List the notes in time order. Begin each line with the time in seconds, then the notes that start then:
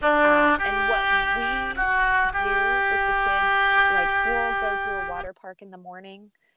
0.01 D4
0.58 G4
1.76 F#4
2.32 G4